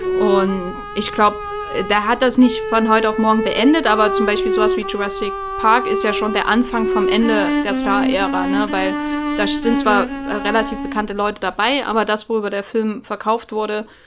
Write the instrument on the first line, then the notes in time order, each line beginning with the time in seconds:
viola
0.00 F#4
0.46 G#4
2.41 A4
3.84 G4
4.31 F#4
4.82 G4
6.72 F#4
7.21 D4
7.66 C4
8.18 C#4
8.67 D4
9.62 C#4
9.84 B3
10.07 C#4